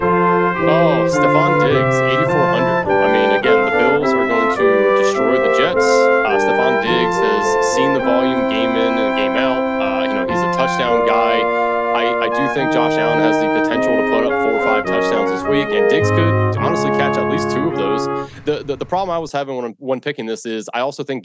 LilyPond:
<<
  \new Staff \with { instrumentName = "trumpet" } { \time 4/4 \tempo 4 = 105 c''2 f''4 e''4 | a''4 g''4 f''4 e''4 | d''4 e''4 f''4 g''4 | a''2 g''2~ |
g''2 a''8 g''8 f''4~ | f''4. gis''8 g''2 | dis''4 f''4 dis''8 f''16 fis''16 dis''4~ | dis''4 cis''2 gis'4 | }
  \new Staff \with { instrumentName = "horn" } { \time 4/4 a'4 c''4. b'8 c''4~ | c''4 b'4 a'4 g'8 a'8 | b'4 c''2 ais'4 | a'8 ais'8 c''2.~ |
c''2. d''4~ | d''2 ais'2 | gis'2 ais'4 gis'4~ | gis'8 fis'8 f'2. | }
  \new Staff \with { instrumentName = "trombone" } { \time 4/4 f'4 g'4 f'4 g'4 | f'8 e'8 d'4 c'8 d'8 e'8 f'8 | g'2 c'4 d'8 e'8 | f'2 e'2~ |
e'2 f'2~ | f'2 dis'2~ | dis'4 cis'8 c'8 cis'4. ais8 | c'4 gis2 cis'4 | }
  \new Staff \with { instrumentName = "tuba" } { \time 4/4 f4 e4 d4 c4 | f4 g4 a8 b8 c'4 | g4 c'8 ais8 a4 g4 | f8 g8 a8 ais8 c'2~ |
c'2 f4 ais4~ | ais2 dis4 dis'4 | c'4 cis'4 fis4 gis4 | gis,4 cis2. | }
>>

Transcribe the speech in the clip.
Oh, Stefon Diggs, 8,400. I mean, again, the Bills are going to destroy the Jets. Uh, Stefon Diggs has seen the volume game in and game out. Uh, you know, he's a touchdown guy. I, I do think Josh Allen has the potential to put up four or five touchdowns this week, and Diggs could honestly catch at least two of those. The the, the problem I was having when when picking this is I also think